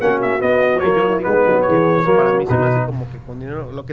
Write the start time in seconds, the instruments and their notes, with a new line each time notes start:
0.00 tuba A#3, trombone C#4, horn F#4, trumpet F#5
0.21 trumpet E5
0.39 trombone B3, tuba B3, trumpet D#5
0.79 tuba F#3, trombone A#3, trumpet C#5
1.04 horn E4
1.21 tuba G#3, trombone B3, horn D#4, trumpet B4
1.45 tuba F#3
1.61 tuba E3, horn G#4, trumpet C#5
2.04 tuba F#3, trombone A#3, horn F#4
2.48 tuba B2, trombone D#4, trumpet B4